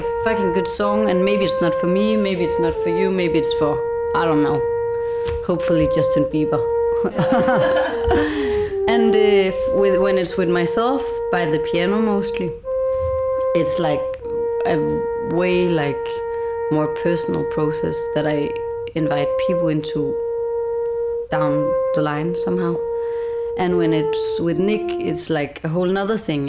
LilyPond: \new Staff \with { instrumentName = "horn" } { \time 4/4 \tempo 4 = 76 ais'4 c''2 ais'8 a'8 | ais'2. c''4 | ais'4 c''4 ais'8 gis'8 g'4 | c''4 ais'2. |
c''2 ais'2~ | ais'1 | c''4 ais'2 c''4 | ais'2 a'4 f'4 | }